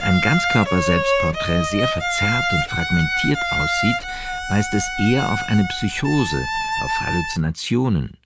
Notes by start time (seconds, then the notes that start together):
0.00 F5
0.65 C#5
1.33 D#5
1.99 F5
2.67 F#5
3.33 F5
4.02 F#5
6.04 A5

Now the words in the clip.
ein Ganzkörper-Selbstporträt sehr verzerrt und fragmentiert aussieht, weist es eher auf eine Psychose, auf Halluzinationen,